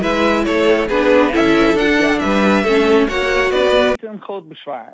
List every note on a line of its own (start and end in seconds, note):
0.00 0.46 G#3
0.00 0.88 E4
0.00 0.44 B4
0.00 0.44 E5
0.44 0.89 A3
0.44 0.87 A4
0.44 0.88 C#5
0.87 1.33 B3
0.87 1.32 D4
0.87 1.31 G#4
0.87 1.33 B4
1.32 1.73 C#4
1.32 1.75 E4
1.32 2.19 A4
1.32 1.77 E5
1.73 2.17 D4
1.73 2.65 D4
1.73 2.19 F#5
2.19 2.63 G3
2.19 2.63 B4
2.19 3.06 E5
2.63 3.07 A3
2.63 3.08 C#4
2.63 3.07 A4
3.08 3.50 A#3
3.08 3.95 F#4
3.08 3.52 C#5
3.08 3.51 F#5
3.50 3.94 B3
3.50 3.95 B4
3.50 3.95 D5